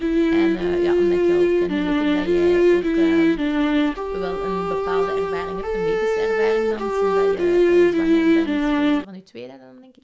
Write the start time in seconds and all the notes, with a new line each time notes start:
0.00 E4
0.59 F4
1.69 D4
2.25 F4
2.83 E4
3.37 D4
3.96 G4
5.63 A4
6.79 G4
7.38 F4
7.92 E4
8.45 D4